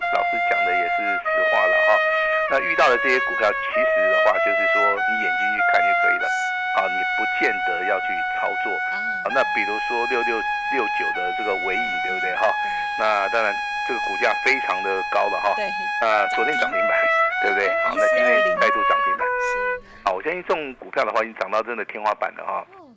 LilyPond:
\new Staff \with { instrumentName = "trumpet" } { \time 4/4 \tempo 4 = 97 f''2 dis''2 | cis''2 dis''4 e''4 | fis''4 f''4 fis''2~ | fis''2. gis''4~ |
gis''2 fis''2 | gis''1~ | gis''2 fis''4 e''4 | fis''8 e''8 dis''4 cis''4 b'4 | }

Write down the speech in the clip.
老师讲的也是实话了哈。那遇到的这些股票，其实的话就是说你眼睛去看就可以了。啊，你不见得要去操作啊。那比如说六六六九的这个尾影，对不对哈？那当然这个股价非常的高了哈。对。啊，昨天涨停板，对不对？好，那今天再度涨停板。是。啊，我相信这种股票的话，已经涨到真的天花板了哈。